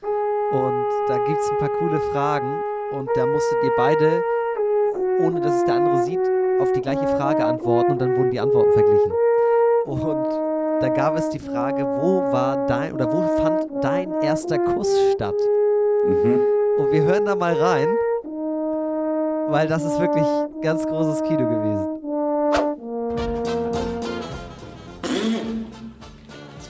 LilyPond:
\new Staff \with { instrumentName = "horn" } { \time 4/4 \tempo 4 = 79 gis'1 | ais'2 gis'8 fis'8 f'4 | fis'4 cis'8 dis'8 f'8 fis'8 gis'4 | ais'4 dis'2 cis'4~ |
cis'4 dis'4 cis'8 dis'8 f'8 g'8 | gis'2. ais'4 | dis'2 d'4 dis'4~ | dis'4 d'4 ais2 | }